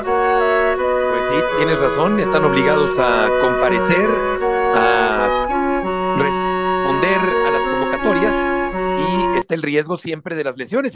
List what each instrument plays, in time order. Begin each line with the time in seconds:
0.00 bassoon A#3, clarinet F#4, oboe C#5, flute F#5
0.39 flute E5
0.76 bassoon B3, oboe B4, flute D#5
1.47 bassoon E3, clarinet G#4, flute C#5
2.19 bassoon F#3, clarinet F#4, oboe A#4
2.94 bassoon B3, oboe B4, flute D#5
3.66 bassoon F#3, oboe A#4, flute C#5
4.01 bassoon G#3, oboe B4
4.39 bassoon A#3, oboe C#5, flute F#5
5.10 bassoon B3, oboe D#5, flute G#5
5.48 bassoon C#4, clarinet F4, oboe C#5
5.82 bassoon F#3, clarinet F#4, flute A#5
6.91 bassoon G#3
7.28 bassoon A#3
7.63 bassoon C4
7.96 bassoon C#4, clarinet F4, flute G#5
8.71 bassoon F#3, clarinet F#4, flute A#5
9.10 clarinet F4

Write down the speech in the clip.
Pues sí, tienes razón, están obligados a comparecer, a responder a las convocatorias y está el riesgo siempre de las lesiones.